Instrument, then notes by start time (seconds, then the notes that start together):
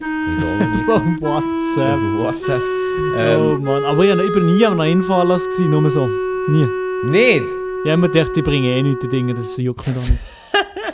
clarinet
0.01 D#4
1.21 E4
2.39 F#4
3.61 G#4
4.81 F#4